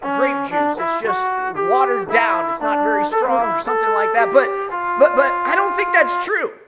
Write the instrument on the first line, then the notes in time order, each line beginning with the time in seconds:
trombone
0.02 C#4
0.51 D4
0.78 E4
1.06 F#4
1.55 G4
2.09 E4
2.60 D4
3.11 A4
3.26 C4
3.39 E4
3.66 A4
4.17 G4
4.71 F4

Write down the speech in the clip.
grape juice, it's just watered down, it's not very strong or something like that. But, but, but I don't think that's true.